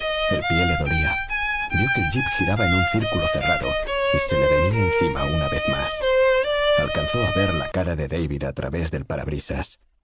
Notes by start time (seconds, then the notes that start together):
0.00 D#5
0.41 F5
0.85 G5
1.29 G#5
1.69 G5
2.15 G#5
2.55 F5
3.01 D#5
3.40 F5
3.63 D#5
3.86 C#5
4.28 C5
4.72 A#4
5.16 D#5
6.01 C5
6.44 D5
6.85 D#5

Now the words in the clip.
El pie le dolía. Vio que el jeep giraba en un círculo cerrado y se le venía encima una vez más. Alcanzó a ver la cara de David a través del parabrisas.